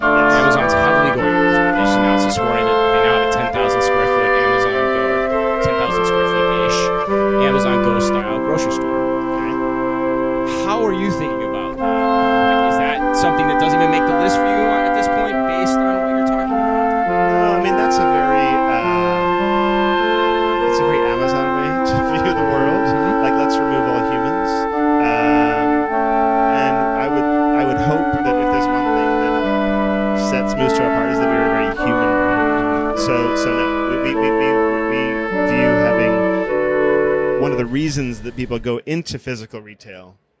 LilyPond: <<
  \new Staff \with { instrumentName = "flute" } { \time 4/4 \tempo 4 = 51 d''4 a'16 f''2~ f''8. | e''4 d''2 c''4~ | c''2 f''4 g''4 | f''4 e''4 f''4 g''4 |
a''2 g''2~ | g''4 fis''4 g''4 fis''4~ | fis''4 e''2 d''4~ | d''4 cis''4 d''4 b'4 | }
  \new Staff \with { instrumentName = "oboe" } { \time 4/4 f'8 g'8 a'8 b'8 c''4 d''4~ | d''8 c''4. b'4 g'4~ | g'2 c''4 g'4~ | g'2 a'4 ais'8 c''8~ |
c''2~ c''8. ais'16 a'4~ | a'1 | b'2 a'8 g'8 fis'4 | b'4 a'2. | }
  \new Staff \with { instrumentName = "clarinet" } { \time 4/4 a4 d'4 a'4 g'4~ | g'8 a'16 ais'16 a'4 g'8 f'8 e'4~ | e'2 c'4 d'4~ | d'4 c'4. f'4 e'8 |
f'2~ f'8 e'4.~ | e'4 d'4 a4 d'4~ | d'2 cis'4 d'4 | e'2 d'8 e'8 fis'4 | }
  \new Staff \with { instrumentName = "bassoon" } { \time 4/4 d8 e8 f8 g8 a4 b4 | c'4 f4 g4 c4~ | c2 a4 b4~ | b4 c'4 a8 f8 c'4 |
f8 g8 a8 ais8 c'4 cis'4~ | cis'4 d'4 cis'4 d'8 cis'8 | b8 a8 g4 a4 b8 a8 | gis4 a4 fis4 d4 | }
>>